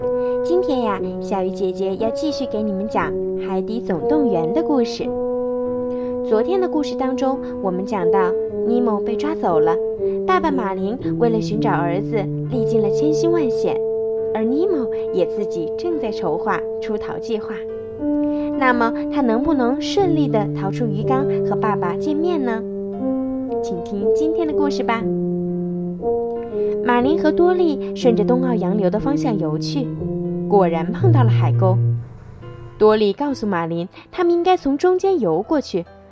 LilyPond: \new Staff \with { instrumentName = "tuba" } { \time 4/4 \tempo 4 = 60 b4 fis4 cis'4 fis4 | ais4 b2. | a8 gis4 a8 g8 fis8 e8 d8~ | d8 a2.~ a8~ |
a2 d'2 | d4 g2 c'8 ais8 | a8 g8 f4 ais8 gis8 g4 | f4 dis4 f4 ais,4 | }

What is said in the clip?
今天呀，小鱼姐姐要继续给你们讲《海底总动员》的故事。昨天的故事当中，我们讲到尼莫被抓走了，爸爸马林为了寻找儿子，历尽了千辛万险，而尼莫也自己正在筹划出逃计划。那么他能不能顺利的逃出鱼缸和爸爸见面呢？请听今天的故事吧。马林和多利顺着东澳洋流的方向游去，果然碰到了海沟。多利告诉马林，他们应该从中间游过去，